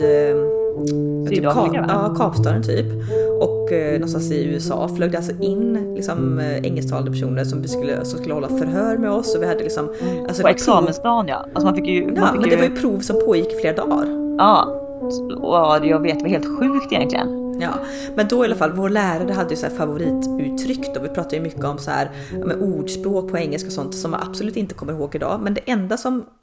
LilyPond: \new Staff \with { instrumentName = "tuba" } { \time 4/4 \tempo 4 = 78 a4 d4 e4 a,4 | a4 e4 f4 g4 | c2 b4 c'4 | a4 b4 cis'4 d'4 |
b4 a4 d'4 cis'8 b8 | cis'8 d'4 cis'8 b4 cis'4 | fis4 b4 c'4 cis'4 | cis4 fis2. | }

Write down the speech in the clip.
eh, Sydafrika, typ, va? Ja, Kapstaden typ. Och eh, någonstans i USA flög det alltså in liksom eh, engelsktalande personer som, vi skulle, som skulle hålla förhör med oss och vi hade liksom... Alltså, Mm. På var prov- examensdagen ja. Alltså man fick ju... Ja, man fick men ju det var ju prov som pågick i flera dagar. Ja. Och jag vet, det var helt sjukt egentligen. Ja, men då i alla fall, vår lärare hade ju så favorituttryck då. Vi pratade ju mycket om så här men ordspråk på engelska och sånt som jag absolut inte kommer ihåg idag. Men det enda som